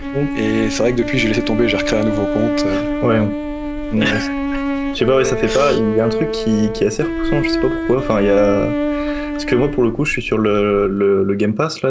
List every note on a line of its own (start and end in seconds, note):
0.00 0.99 C#4
0.99 3.97 D4
3.97 4.97 C#4
4.98 6.98 A3
7.00 7.96 E4
7.96 9.96 D4